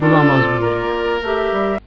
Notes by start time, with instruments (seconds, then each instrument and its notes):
0.00 bassoon D4, clarinet F4, oboe A4, flute D5
0.30 bassoon C4
0.60 bassoon A#3, oboe A#4
1.22 bassoon A3, clarinet G4, flute E5
1.52 bassoon G3